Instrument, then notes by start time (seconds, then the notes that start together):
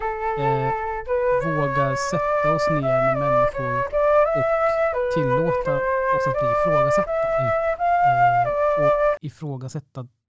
flute
0.00 A4
1.06 B4
1.40 C#5
2.10 D5
2.82 E5
3.14 D5
3.53 C#5
3.91 D5
4.25 E5
4.93 B4
5.64 C5
6.34 D5
7.06 E5
7.78 F5
8.44 D5